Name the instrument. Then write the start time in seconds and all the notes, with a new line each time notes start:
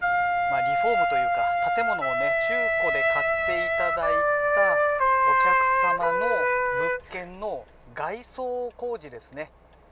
trumpet
0.00 F5
2.00 E5
4.01 D5
4.99 C5
6.01 B4